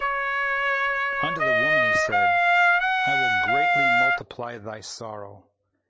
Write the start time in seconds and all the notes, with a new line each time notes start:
0.00 C#5
1.38 D#5
2.11 F5
2.80 F#5
3.47 F5